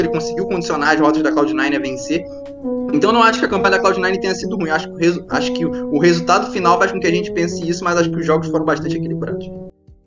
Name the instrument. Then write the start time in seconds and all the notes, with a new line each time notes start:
tuba
0.00 A#3
0.87 D#4
1.76 C#4
2.63 B3
3.55 A#3
4.41 F#3
5.30 B3
6.61 A#3
7.05 G#3
7.48 F#3
7.96 E3
8.39 D#3
8.82 E3
9.27 F#3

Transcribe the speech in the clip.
Ele conseguiu condicionar as rotas da Cloud9 a vencer. Então não acho que a campanha da Cloud9 tenha sido ruim. Acho que, acho que o, resultado final faz com que a gente pense isso, mas acho que os jogos foram bastante equilibrados.